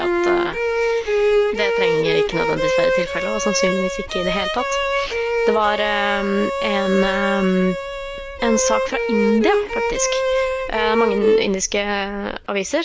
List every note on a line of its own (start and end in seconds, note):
0.00 0.51 F4
0.53 1.04 A#4
1.06 1.54 G#4
1.54 2.04 A#4
2.04 2.30 G#4
2.31 2.56 A#4
2.56 3.06 C5
3.06 4.07 C#5
4.09 4.57 D#5
4.57 5.08 C#5
5.09 5.60 A#4
5.62 8.39 C#5
8.39 8.89 C5
8.91 9.40 A#4
9.40 9.65 G#4
9.68 9.93 A#4
9.93 10.69 C5
10.72 11.20 A#4
11.20 11.45 A4